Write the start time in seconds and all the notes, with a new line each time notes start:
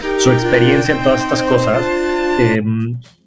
0.00 D#4 G4 A#4 G5
0.41 D4 F4
0.86 C4 D#4 C5
1.71 D4 F4 A5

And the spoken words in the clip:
su, experiencia en todas estas cosas. Em,